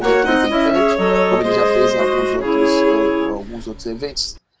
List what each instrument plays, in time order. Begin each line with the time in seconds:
0.00 bassoon A#3, clarinet F#4 F#5, violin C#5
0.23 bassoon C4, clarinet D#4, violin D#5
0.48 bassoon C#4, clarinet E4 E5
0.74 clarinet G#4, violin C#5
0.97 bassoon F#3, clarinet A4 D#5
1.43 bassoon G#3, clarinet G#4, violin C5
1.95 clarinet F#4
2.38 bassoon C#3, clarinet E4 C#5, violin G#4